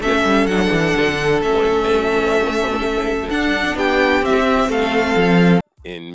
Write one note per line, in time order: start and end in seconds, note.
0.00 0.23 A3
0.00 0.49 C#4
0.00 3.75 A4
0.00 0.46 E5
0.24 0.46 G3
0.46 0.69 F#3
0.46 1.43 D4
0.46 1.40 F#5
0.70 0.94 E3
0.96 1.41 D3
1.41 3.28 A3
1.41 3.30 C#4
1.41 3.29 E5
3.29 3.75 D4
3.29 4.23 D4
3.29 3.77 F#5
3.75 4.21 B3
3.75 4.69 G4
3.75 4.25 G5
4.21 4.68 C4
4.21 5.61 C4
4.21 4.71 E5
4.68 5.14 A3
4.68 5.61 A4
4.68 5.61 F5
5.16 5.61 F3